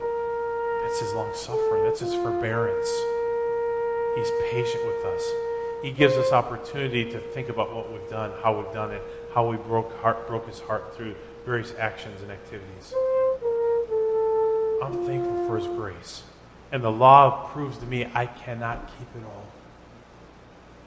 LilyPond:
\new Staff \with { instrumentName = "horn" } { \time 4/4 \tempo 4 = 121 ais'2. a'4 | f'4 ais'2.~ | ais'1 | c''4 ais'2.~ |
ais'1~ | ais'1~ | ais'2 c''4 ais'4 | a'2 f'2 | }